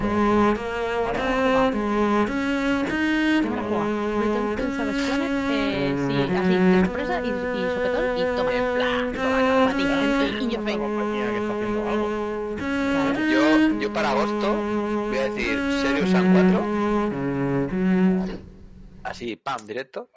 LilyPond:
\new Staff \with { instrumentName = "cello" } { \time 4/4 \tempo 4 = 105 gis4 ais4 c'4 gis4 | cis'4 dis'4 gis2 | cis'2 cis4 fis4 | b1 |
c'4 cis'4 gis2~ | gis2 cis'4 dis'4 | gis2. cis'4 | fis4 gis4 cis4 fis4 | }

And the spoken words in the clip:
Juégatela. Ya me la he jugado. Ya me la he jugado. Return to the Savage Planet, eh, sí, así, de sorpresa y, y sopetón y toma. De plan, en toda la cara. Para ti, en- en- in your face. compañía que está haciendo algo. En Claro. Yo, yo para agosto voy a decir Serious Sam 4. Así, pam, directo.